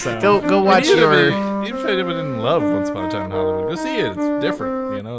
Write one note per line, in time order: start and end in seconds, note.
0.00 0.20 F4
0.20 0.41 D#4
0.41 0.62 D4
0.64 0.85 C4
0.85 1.05 A#3
1.05 1.27 G#3
1.27 1.69 G3
1.69 2.54 C4
2.57 2.97 D4
2.97 3.29 D#4
3.30 3.73 D#3
3.74 4.15 D#4
4.15 4.57 D4
4.58 5.00 C4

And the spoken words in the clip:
so. Go go I mean, watch even your. I- even if I didn't love Once Upon a Time in Hollywood, go see it. It's different, you know.